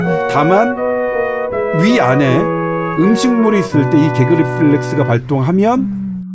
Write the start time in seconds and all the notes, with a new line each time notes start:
0.00 A#3 F#4 C#5 F#5
0.75 B3 B4 D#5
1.12 A#3
1.51 G#3 E4 E5
1.85 F#3 F#4 D#5
2.23 E3 G#4 C#5
2.97 F#3 F#4 A#4
3.36 E4
3.70 B2 D4 F#4 B4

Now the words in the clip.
음. 다만 위 안에 음식물이 있을 때 이 gag reflex가 발동하면 음.